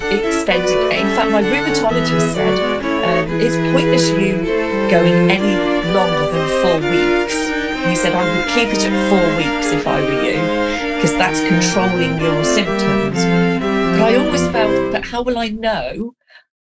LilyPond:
<<
  \new Staff \with { instrumentName = "violin" } { \time 4/4 \tempo 4 = 128 fis''8 e''8 d''4 e''4 fis''4 | e''4 d''4 cis''4 b'4~ | b'4. c''2 d''8~ | d''4. dis''4 f''4 g''8~ |
g''4. f''4 dis''8 f''4~ | f''4 dis''4 f''2 | g''2 d''4 e''4 | f''4 e''4 d''4 c''4 | }
  \new Staff \with { instrumentName = "violin" } { \time 4/4 a'4 b'4 a'2~ | a'8 gis'8 fis'4 e'8 fis'8 gis'4~ | gis'4. a'2 f'8~ | f'8 d''4 c''4 ais'4.~ |
ais'8 c''4. ais'4 c''4 | ais'8 gis'8 g'4 c''4 ais'4~ | ais'2 f'4 g'4 | a'4 g'4. f'8 e'4 | }
  \new Staff \with { instrumentName = "viola" } { \time 4/4 d'8 e'8 fis'4 cis'4 d'8 cis'8 | b4 a8 b8 cis'8 dis'8 e'4~ | e'2~ e'8 f'4 d'8~ | d'8 g'2 f'4 dis'8~ |
dis'2 d'8 dis'4. | d'4 dis'2 d'4 | dis'4 ais8 c'8 d'8 c'8 ais4 | c'2 b4 g4 | }
  \new Staff \with { instrumentName = "cello" } { \time 4/4 d'8 cis'8 b8 a8 g8 a8 d4 | e4 fis8 gis8 a4 e4~ | e4. a8 g8 f4 ais8~ | ais8 b4 c'4 d'4 dis'8 |
d'8 c'8 ais8 gis8 ais8 g4 gis8 | ais4 c'8 ais8 gis4 ais4 | dis8 f8 ais,4 ais8 a8 g4 | f4 g8 f8 g8 f,8 c4 | }
>>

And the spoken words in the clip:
extended. In fact, my rheumatologist said um, it's pointless you going any longer than four weeks. He said I would keep it at four weeks if I were you, because that's controlling your symptoms. But I always felt, but how will I know